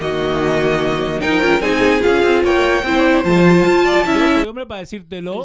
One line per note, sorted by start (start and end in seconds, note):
0.00 1.22 D#3
0.00 1.20 A#3
0.00 1.21 F#4
0.00 1.20 D#5
1.20 1.40 D#4
1.20 1.42 D#4
1.20 1.62 A#4
1.20 1.61 G5
1.40 1.60 C#4
1.40 1.60 F4
1.60 2.00 C4
1.60 2.00 D#4
1.60 2.43 G#4
1.60 2.01 G#5
2.00 2.23 C#4
2.00 2.81 F4
2.00 2.43 F5
2.23 2.43 C4
2.43 2.83 A#3
2.43 2.84 C#5
2.43 3.24 G5
2.83 3.23 C4
2.83 3.24 E4
2.83 3.84 C5
3.24 3.65 F3
3.24 4.05 F4
3.24 4.45 A5
3.65 4.05 F4
3.84 4.04 D5
4.05 4.45 C#4
4.05 4.45 E4
4.05 4.45 E5